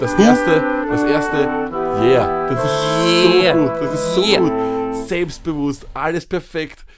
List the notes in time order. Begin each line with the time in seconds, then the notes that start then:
0.00 B3 D4 G4 B4
0.43 C4
0.83 D4 F#4 A4
1.28 D3 C4
1.68 E3 B3 E4 G4
2.53 A3 C5
3.38 E3 B4
3.82 G#3
4.23 A2 C4 A4